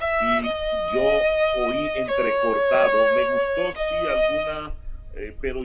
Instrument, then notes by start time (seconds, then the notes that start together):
violin
0.00 E5
0.43 D#5
2.08 C#5
3.75 D#5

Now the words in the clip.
y yo oí entrecortado. Me gustó sí alguna, eh, pero